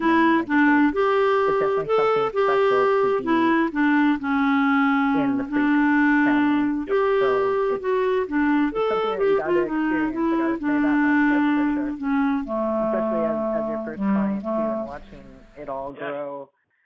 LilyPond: \new Staff \with { instrumentName = "clarinet" } { \time 4/4 \tempo 4 = 129 e'4 d'4 g'2 | a'4 g'2 e'4 | d'4 cis'2~ cis'8. d'16~ | d'2~ d'8. g'4~ g'16~ |
g'8. fis'4 d'4 a'4 g'16~ | g'16 f'8 dis'4 e'4 d'4~ d'16~ | d'4.~ d'16 cis'4 a4~ a16~ | a2 g4 a4 | }